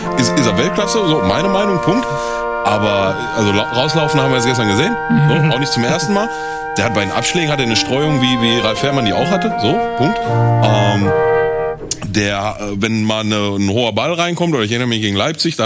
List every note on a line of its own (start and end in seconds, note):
0.00 0.77 F3
0.00 3.07 F4
0.00 0.76 A4
0.00 0.77 D#5
0.77 3.05 A#3
0.77 7.98 A#4
0.77 3.03 D5
3.03 6.84 D#3
3.03 10.26 D#4
3.03 8.72 G5
6.84 7.60 D#4
7.63 7.98 D4
7.98 8.36 C4
7.98 9.12 C5
8.37 8.75 A#3
8.74 9.14 G#3
8.74 11.01 F5
9.12 9.52 F3
9.12 9.49 G#4
9.49 10.26 A#3
9.49 10.63 A#4
10.26 11.02 A#2
10.26 11.00 D4
10.66 11.03 G#4
11.00 11.81 D#3
11.00 11.76 A#3
11.00 11.79 G4
11.00 11.77 D#5